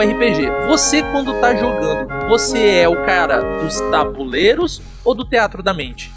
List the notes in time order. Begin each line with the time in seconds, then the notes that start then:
0.00 C4 D#4 G#4 D#5
0.41 C#4 F5
0.82 A#3 A#4 G5
1.24 G#3 D#4 C5 G#5
2.07 C#3 C#4 G#4 F5
2.46 C4 D#4 F#5
2.90 C#4 F5
3.31 G3 A#4 D#5
3.73 G#3 C4 G#4